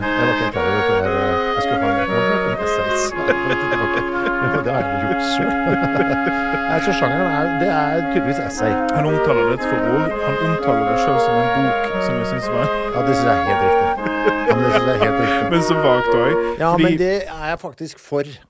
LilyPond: <<
  \new Staff \with { instrumentName = "flute" } { \time 4/4 \tempo 4 = 116 gis''4 fis''2 f''4 | dis''2 cis''2~ | cis''4 f''2.~ | f''1~ |
f''8 fis''8 f''8 dis''8 cis''8 dis''4.~ | dis''8 f''2~ f''8 dis''4~ | dis''4 f''4 g''4 gis''4~ | gis''4 f''4 dis''4 cis''4 | }
  \new Staff \with { instrumentName = "oboe" } { \time 4/4 c''4 cis''4 dis''4. cis''8~ | cis''4 c''4 gis'2 | f'4 gis'2.~ | gis'1~ |
gis'4. ais'4 gis'8 ais'8 c''8~ | c''8 cis''2.~ cis''8 | c''4 cis''2 c''4 | dis''4 cis''4 ais'2 | }
  \new Staff \with { instrumentName = "clarinet" } { \time 4/4 dis'4 ais'4 gis'4. ais'16 b'16 | ais'4 gis'8 fis'8 f'2~ | f'4 cis'2.~ | cis'1~ |
cis'8 dis'4 g'8 f'8 dis'4 gis'8~ | gis'2 ais'2 | gis'2 ais'4 dis'4 | gis'2 fis'4 f'4 | }
  \new Staff \with { instrumentName = "bassoon" } { \time 4/4 gis4 ais4 c'4 cis'4 | fis4 gis4 cis2~ | cis1~ | cis2.~ cis8 cis'8~ |
cis'8 c'4 ais4 c'4 gis8~ | gis8 cis'8 c'8 ais4 gis8 fis4 | gis4 cis'4 ais4 gis4 | c'4 cis'4 dis'4 ais4 | }
>>